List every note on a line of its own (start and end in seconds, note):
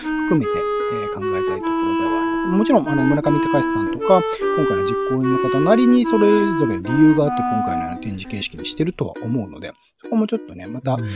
0.00 0.40 D#4
0.40 1.17 G#4
1.17 1.57 F#4
1.59 2.79 E4
2.81 3.20 D#4
3.20 3.97 E4
3.97 4.37 A4
4.38 5.18 G4
5.20 6.00 F#4
6.00 6.80 E4
6.83 7.21 D#4
7.21 8.01 B3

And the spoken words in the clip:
含めて、えー、考えたいところではあります。もちろん、あの、村上隆さんとか、今回の実行委員の方なりにそれぞれ理由があって今回のような展示形式にしてるとは思うので、そこもちょっとね、また